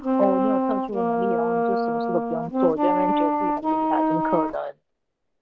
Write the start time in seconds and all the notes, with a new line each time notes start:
0.00 C4
0.89 A#3
2.50 C4
2.73 D4
3.60 D#4